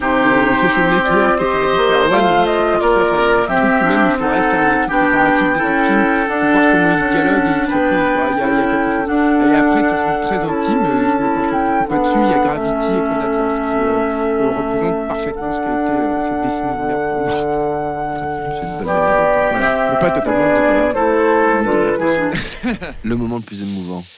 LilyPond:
<<
  \new Staff \with { instrumentName = "flute" } { \time 4/4 \tempo 4 = 86 c''4. d''8 dis''4 f''8 dis''8 | d''4 e''4 fis''4 g''4~ | g''4 fis''2 g''4~ | g''4 fis''2 a''4~ |
a''8 g''8 fis''4 e''2~ | e''2 fis''2~ | fis''2. d''4 | e''4 d''4 c''4 b'4 | }
  \new Staff \with { instrumentName = "oboe" } { \time 4/4 g'2 c''2 | ais'4 g'4 a'4 g'4 | a'2. b'4 | a'1~ |
a'1~ | a'1~ | a'2. g'4~ | g'4 gis'4 a'4. gis'8 | }
  \new Staff \with { instrumentName = "clarinet" } { \time 4/4 dis'4. f'8 g'4 f'4~ | f'4 c'8 d'8 dis'4 d'4 | e'4 d'2. | e'4 d'2 e'8 d'8 |
e'4 d'4 cis'2~ | cis'2 d'2~ | d'1 | c'4 d'4 e'4 f'8 e'16 d'16 | }
  \new Staff \with { instrumentName = "bassoon" } { \time 4/4 c4 c'4. ais8 a4 | ais4 c'2 b4 | cis'4 d'4 cis'4 b4 | cis'4 d'2 cis'4~ |
cis'4 b4 a2~ | a2 d'2 | d2. b4 | c'4 b4 a4 d8 e8 | }
>>